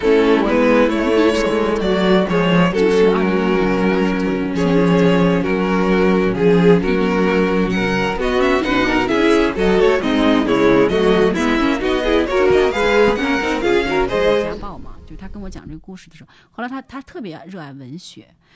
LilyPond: <<
  \new Staff \with { instrumentName = "violin" } { \time 4/4 \tempo 4 = 132 a'4 b'4 cis''2 | d''4 cis''4 a'4 ais'4~ | ais'2 cis''2 | ais'2 gis'4 ais'4~ |
ais'4 fis''4 dis''8 e''8 fis''4 | e''4 dis''8 cis''8 dis''4 cis''4 | dis''4 e''4 dis''4 cis''8 dis''8 | f''4 fis''4 f''4 dis''4 | }
  \new Staff \with { instrumentName = "violin" } { \time 4/4 e'1 | fis'4 gis'4 fis'2~ | fis'2 gis'2 | fis'2 gis'4 fis'4~ |
fis'4 ais'4 fis'4 b'8 ais'8 | gis'4 a'4 dis'4 e'4 | fis'4 e'4 fis'8 gis'8 ais'4 | b'4 ais'4 gis'8 ais'8 c''4 | }
  \new Staff \with { instrumentName = "viola" } { \time 4/4 cis'4 b4 a2~ | a4 gis4 cis'2~ | cis'1~ | cis'1~ |
cis'2 b8 cis'8 dis'4 | e'4 fis'4 c'4 gis4 | a4 b8 cis'8 dis'8 e'8 fis'4 | gis'4 cis'8 dis'8 f'8 fis'8 gis'4 | }
  \new Staff \with { instrumentName = "cello" } { \time 4/4 a4 gis4 a4 gis4 | fis4 f4 fis2~ | fis2 f2 | fis2 f4 fis4~ |
fis2 b4 b,4 | cis'4 fis8 a8 gis4 cis4 | fis4 gis8 ais8 b4 ais4 | gis4 ais8 c'8 cis'4 gis4 | }
>>